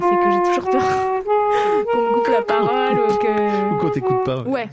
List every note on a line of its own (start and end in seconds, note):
0.00 0.61 F4
0.61 1.22 F#4
1.24 1.84 G#4
1.84 2.44 A#4
2.44 3.97 G#4
3.97 4.28 F#4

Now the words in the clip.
C'est que j'ai toujours peur qu'on me coupe la parole ou que. Ou qu'on t'écoute pas Ouais.